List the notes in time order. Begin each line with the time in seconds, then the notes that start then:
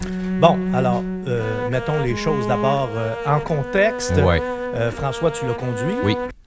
0.00 F#3
1.39 B3
1.73 A#3
2.08 G#3
2.77 A#3
3.48 B3
4.92 A#3
5.60 B3